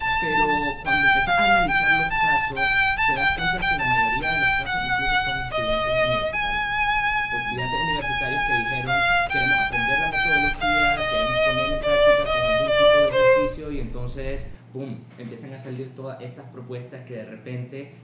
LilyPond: \new Staff \with { instrumentName = "violin" } { \time 4/4 \tempo 4 = 142 a''2 g''4 f''4 | g''4 a''4 g''4 a''8 g''8 | fis''8 g''8 a''4 g''4 fis''4~ | fis''4 dis''2 gis''4~ |
gis''2 ais''4 gis''4~ | gis''4 f''4 g''4 gis''4 | g''4 f''4 dis''2 | d''4 dis''4 d''4 c''4 | }